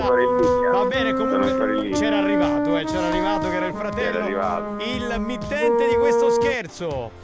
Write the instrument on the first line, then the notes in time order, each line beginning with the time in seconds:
bassoon
0.00 B3
0.91 C4
1.90 D4
2.82 D#4
3.72 G#3
5.59 A#3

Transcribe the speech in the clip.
ancora in linea. Va bene, comunque c'era arrivato, eh, c'era arrivato che era il fratello. C'era arrivato. Il mittente di questo scherzo.